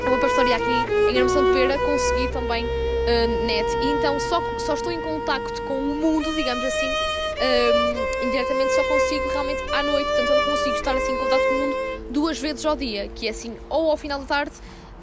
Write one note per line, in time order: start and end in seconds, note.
0.00 0.57 B4
0.57 0.86 A#4
0.88 1.14 G#4
1.14 1.72 F#4
1.74 2.31 B4
2.31 6.20 A#4
6.20 7.35 D#5
7.36 7.94 D5
7.94 9.67 C5
9.67 10.83 D5
10.84 11.99 C5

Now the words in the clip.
a uma pastoria aqui em Armação de Pera, consegui também uh, net. E então só, só estou em contacto com o mundo, digamos assim, um, indiretamente só consigo realmente à noite, portanto só consigo estar assim em contato com o mundo duas vezes ao dia, que é assim, ou ao final da tarde,